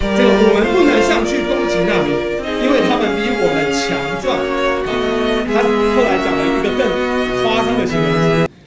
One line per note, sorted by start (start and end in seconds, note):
0.00 0.61 G3
0.00 0.61 G4
0.00 0.61 A#4
0.00 0.59 D5
0.61 1.23 A3
0.61 2.43 F4
0.61 1.21 C5
0.61 1.23 F5
1.22 2.38 A#3
1.22 2.43 A#4
1.22 2.43 D5
2.38 2.99 C4
2.38 3.04 D#4
2.38 3.02 D#5
2.46 4.22 G#4
3.02 4.86 C#4
3.02 4.23 C#4
3.02 4.22 F5
4.22 4.84 A#3
4.22 5.43 F#4
4.22 4.83 C#5
4.85 5.45 A3
4.85 6.06 B3
4.85 5.47 D#5
5.46 6.07 G#3
5.46 6.05 G#4
5.46 6.64 E5
6.05 6.65 A#3
6.05 6.64 C#4
6.05 7.87 F#4
6.64 8.46 B3
6.64 7.26 B3
6.64 7.85 D#5
7.28 7.89 B2
7.89 8.46 E3
7.89 8.46 G#4
7.89 8.46 E5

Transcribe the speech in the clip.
这个我们不能上去攻击那民，因为他们比我们强壮。哈，他后来讲了一个更夸张的形容词，